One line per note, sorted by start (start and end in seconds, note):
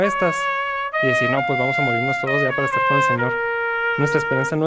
0.02 0.92 C#5
0.92 1.36 D#5
1.36 2.26 F5
2.26 2.49 D#5
2.49 2.71 C#5
2.71 3.17 C5
3.18 4.54 A#4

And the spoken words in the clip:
estas y decir, no, pues vamos a morirnos todos ya para estar con el Señor. Nuestra esperanza no